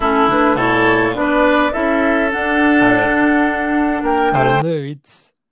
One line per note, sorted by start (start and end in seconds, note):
0.00 1.14 A3
0.00 0.29 C#4
0.00 0.56 E4
0.00 0.29 A4
0.29 0.57 D4
0.29 0.57 B4
0.56 1.14 E4
0.56 1.14 A4
0.56 1.15 C#5
1.14 1.72 B3
1.14 1.71 D4
1.14 1.72 B4
1.14 1.72 D5
1.72 2.33 C#4
1.72 2.30 E4
1.72 4.03 A4
1.72 2.30 E5
2.31 4.62 D4
2.31 4.02 D4
2.31 4.04 F#5
4.02 4.31 A#3
4.02 4.32 A#4
4.02 4.62 G5
4.33 4.62 A3
4.33 4.62 C5